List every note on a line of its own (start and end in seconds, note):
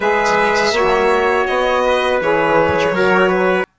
0.00 0.71 G#3
0.00 0.74 G#4
0.00 0.73 B4
0.00 1.46 E5
0.71 1.44 A#3
0.71 2.20 F#4
0.71 1.84 C#5
1.46 2.20 B3
1.46 2.19 D#5
1.85 2.95 B4
2.20 2.90 E3
2.20 2.93 G#4
2.20 3.64 C#5
2.90 3.63 F#3
2.90 3.64 F#4
2.90 3.28 A#4
3.28 3.64 B4